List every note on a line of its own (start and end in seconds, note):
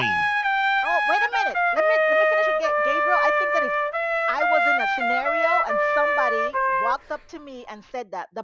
0.00 0.43 G#5
0.43 0.85 G5
0.85 1.28 G#5
1.31 1.53 G5
1.54 1.75 F5
1.76 2.63 D#5
2.63 3.92 D5
3.92 4.36 E5
4.39 4.79 F5
4.79 5.00 G5
5.00 5.22 F5
5.24 5.67 E5
5.68 6.53 D5
6.53 6.96 C5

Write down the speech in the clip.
mean? Oh, wait a minute. Let me let me finish with Ga- Gabriel. I think that if I was in a scenario and somebody walked up to me and said that the